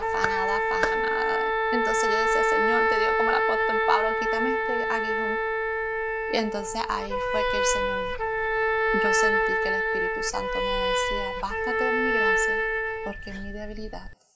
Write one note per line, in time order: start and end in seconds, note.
0.00 7.09 A4
7.09 8.18 B4
8.18 10.32 A4
10.32 11.41 B4
11.50 13.13 A4